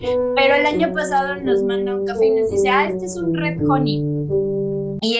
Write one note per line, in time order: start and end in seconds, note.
0.02 0.72 B3
0.72 1.44 F#3
1.44 2.14 G3
2.14 2.50 A3
2.51 2.86 G3
2.86 3.20 F#3
3.20 3.56 E3
3.57 4.29 D3
4.29 4.99 G3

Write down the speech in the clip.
Pero el año pasado nos manda un café y nos dice, ah, este es un Red Honey. Y